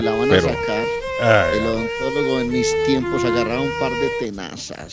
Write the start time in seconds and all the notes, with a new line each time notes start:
0.00 G#4
0.50 A#4
1.00 C5
1.74 A#4
2.50 A4
3.01 F4
3.49 A#4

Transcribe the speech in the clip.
se la van a pero, sacar, ay, el odontólogo en mis tiempos agarraba un par de tenazas.